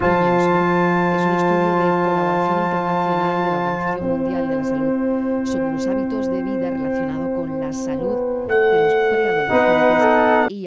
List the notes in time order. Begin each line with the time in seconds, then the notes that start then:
0.00 F3 F4 C5 A5
3.99 C4 E4 G5
7.99 B3
8.47 A3 F#5
9.49 B3 D#4 B4
10.00 A4